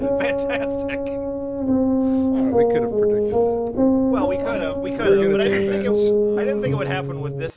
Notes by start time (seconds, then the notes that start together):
0.00 C#4
1.67 C4
2.51 A#3
2.91 G#3
3.31 A#3
3.76 C4
4.18 C#4
5.03 G3
5.84 G#3
6.65 C#3